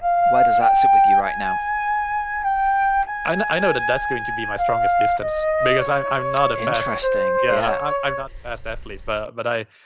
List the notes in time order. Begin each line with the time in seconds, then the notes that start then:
0.00 F5
0.60 G5
1.21 G#5
2.43 G5
3.06 G#5
4.57 F5
5.19 D#5
5.79 C#5
7.01 C5
7.65 C#5